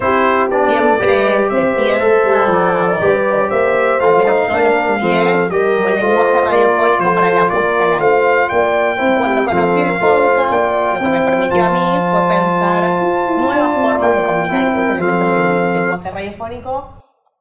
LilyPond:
<<
  \new Staff \with { instrumentName = "trumpet" } { \time 4/4 \tempo 4 = 120 c''4 d''2 e''4~ | e''4 d''2 e''4 | f''2. dis''4~ | dis''4 d''4 c''4 d''4 |
f''4 g''2 f''4~ | f''4 g''2 a''4~ | a''1 | g''2 f''2 | }
  \new Staff \with { instrumentName = "horn" } { \time 4/4 g'4. a'8 b'4 c''4~ | c''2 b'4 c''4~ | c''4 ais'4 a'4 ais'4 | c''4 ais'4 a'4 ais'4 |
c''4 d''4 c''8 g'8 a'8. ais'16 | c''4 d''4 c''2~ | c''2. d''4~ | d''4 c''8 ais'8 a'2 | }
  \new Staff \with { instrumentName = "trombone" } { \time 4/4 e'4 d'4 g'2 | a'2 g'2 | f'8 dis'8 d'4 c'4 g'4 | f'1~ |
f'2 e'4 c'4 | f'2 e'4 f'4~ | f'1~ | f'4 e'4 c'2 | }
  \new Staff \with { instrumentName = "tuba" } { \time 4/4 c'4 b4 g4 c'8 b8 | a8 g8 f4 g4 ais4 | a4 ais4 f4 g4 | a4 ais4 f4 ais4 |
a4 ais4 c'4 f4 | a4 ais4 c'4 f4~ | f2 f'8 e'8 d'8 c'8 | ais4 c'4 f2 | }
>>